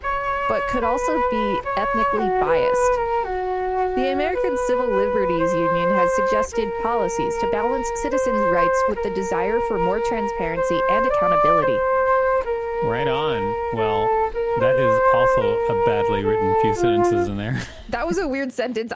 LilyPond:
\new Staff \with { instrumentName = "flute" } { \time 4/4 \tempo 4 = 111 cis''4. b'4. cis''4 | fis'8 b'4 ais'8 fis'2 | b'2 c''2 | ais'2. c''4~ |
c''8 ais'2. c''8~ | c''8 d''4 c''4. ais'4~ | ais'4. a'4 ais'8 c''4~ | c''8 ais'4. a'4 f'4 | }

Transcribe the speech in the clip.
but could also be ethnically biased. The American Civil Liberties Union has suggested policies to balance citizens' rights with the desire for more transparency and accountability. Right on. Well, that is also a badly written few sentences in there. That was a weird sentence.